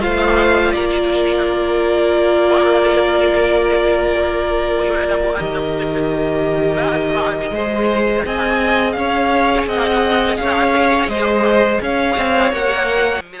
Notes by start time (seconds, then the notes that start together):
0.00 A3 F4 C5 F5
0.72 A#3 A#4 D5
5.38 D#3 G4 D#5
7.50 G#3 G#4 C5
8.25 C4 D#5 G#5
8.92 C#4 C#5 F5
9.66 C4 D#5 F#5
10.36 C#4 C#5 F5
11.07 G#3 C5 D#5
11.81 C#4 C#5 F5
12.16 C4
12.50 A#3 A#4 F#5